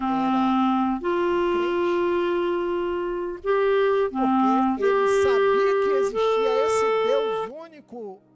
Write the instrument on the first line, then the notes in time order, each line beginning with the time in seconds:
clarinet
0.00 C4
1.00 F4
3.43 G4
4.10 C4
4.78 G4
6.12 A4